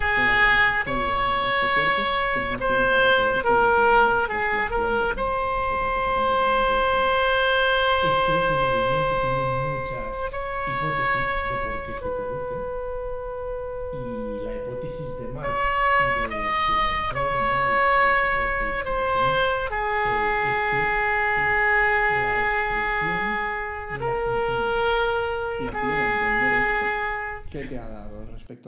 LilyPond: \new Staff \with { instrumentName = "oboe" } { \time 4/4 \tempo 4 = 70 gis'4 cis''2 c''4 | ais'4 gis'8 ais'8 c''2~ | c''1 | cis''2 b'2~ |
b'2 cis''4 dis''4 | cis''2 c''4 gis'4~ | gis'1 | ais'2 gis'2 | }